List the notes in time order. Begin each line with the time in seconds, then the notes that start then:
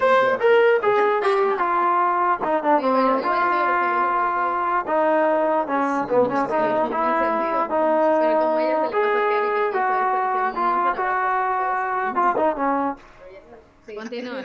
0.00 C5
0.40 A#4
0.82 G#4
1.22 G4
1.58 F4
2.43 D#4
2.63 D4
2.82 C4
3.23 F4
4.87 D#4
5.67 C#4
6.09 B3
6.28 C#4
6.49 D#4
6.91 E4
7.70 D#4
8.92 G#4
9.73 F#4
10.55 F4
10.96 F#4
12.15 F4
12.36 D#4
12.56 C#4